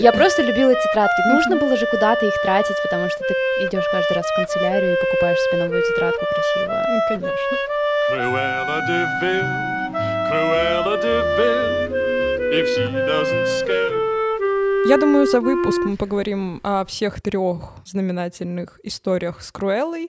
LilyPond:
\new Staff \with { instrumentName = "clarinet" } { \time 4/4 \tempo 4 = 121 d''4. dis''8 f''4 d''4~ | d''2~ d''8 c''4 d''8~ | d''8 dis''8 d''8 c''2 ais'8~ | ais'8 d''4 e''4 cis''4 d''8~ |
d''8 fis''2.~ fis''8 | e''2 d''2 | c''4 b'4 c''4. ais'8 | a'4 g'2 f'4 | }